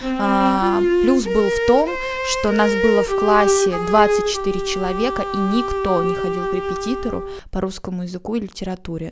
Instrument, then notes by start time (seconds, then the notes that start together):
viola
0.01 C4
0.60 F4
1.25 A#4
1.86 C5
2.48 A#4
3.07 G4
3.71 G#4
4.33 G4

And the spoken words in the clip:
а, плюс был в том, что нас было в классе 24 человека, и никто не ходил к репетитору по русскому языку и литературе.